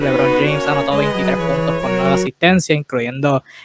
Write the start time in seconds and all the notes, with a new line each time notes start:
0.00 B3 D#4 F#4 B4
0.45 A#3 C#4 C#5
0.89 G#3 G#4 B4 D#5
1.14 F#3
1.37 E3 C#5
1.80 F#3 F#4 A#4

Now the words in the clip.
LeBron James anotó 23 puntos con 9 asistencias, incluyendo